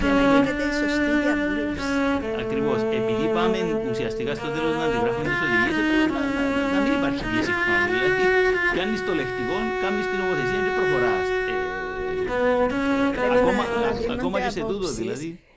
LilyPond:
\new Staff \with { instrumentName = "cello" } { \time 4/4 \tempo 4 = 137 cis'4 d'2. | cis'4 a2.~ | a2 ais2 | f'4 dis'4 cis'2~ |
cis'8 dis'8 f'4 fis'4. f'8 | fis'1~ | fis'1 | b4 cis'4 b4 ais4 | }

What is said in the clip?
Και να, να πούμε, γίνεται η σωστή διαβούλευση. Ακριβώς. Επειδή πάμε ουσιαστικά στο τέλος να αντιγράφουμε τις οδηγίες, πρέπει να, να, να, να, μην υπάρχει πίεση χρόνου. Δηλαδή, πιάνεις το λεκτικό, κάνει την νομοθεσία και προχωράς. Ε, ακόμα, να, να ακόμα και σε τούτο δηλαδή.